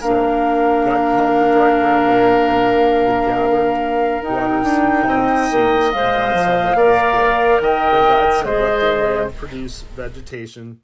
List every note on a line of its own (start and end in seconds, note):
0.00 4.21 A#3
0.00 4.22 D4
0.00 5.07 A#4
0.00 4.23 F5
4.21 4.63 D#4
4.21 5.91 D#4
4.21 5.91 G5
4.63 5.05 D4
5.07 5.49 C4
5.07 6.76 D#5
5.51 5.93 A#3
5.91 6.33 G#3
5.91 6.77 C5
5.91 7.60 F5
6.33 6.74 F3
6.74 7.59 A#3
6.74 8.46 A#4
6.74 7.61 D5
7.59 8.43 D#3
7.59 8.45 D#5
7.59 8.44 G5
8.43 9.28 G#3
8.43 9.31 G#4
8.43 9.29 C5
8.43 9.28 D#5